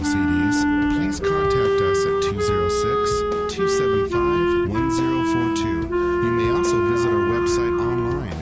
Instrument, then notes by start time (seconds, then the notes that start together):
clarinet
0.00 D4
1.20 G4
2.34 G#4
3.56 G4
4.09 F4
4.71 E4
5.88 F4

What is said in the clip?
CDs, please contact us at 206 275 1042. You may also visit our website online